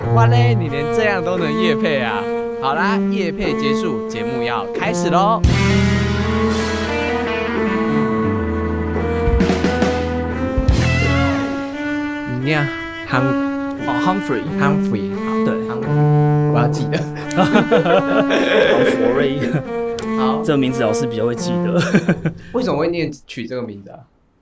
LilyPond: \new Staff \with { instrumentName = "double bass" } { \time 4/4 \tempo 4 = 87 ais,4 ais4 a4 ais4 | g4 a4 ais4 f4 | g4 a4 ais4 a4~ | a4 ais4 b4 c'4 |
cis'4 d'4 e'4 cis'4 | d'4 g4 a4 d4~ | d4 d'4 cis'4 c'4~ | c'8 ais8 a4 ais4 f4 | }